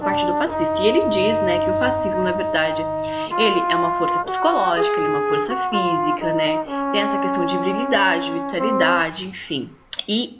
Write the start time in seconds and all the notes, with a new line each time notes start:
0.00 D4
0.48 D#4
3.30 F4
4.27 F#4
4.76 G#4
5.48 F#4
5.72 F4
6.20 D#4
6.66 C#4
8.56 C4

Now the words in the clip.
Partido Fascista. E ele diz, né, que o fascismo, na verdade, ele é uma força psicológica, ele é uma força física, né? Tem essa questão de virilidade, vitalidade, enfim. E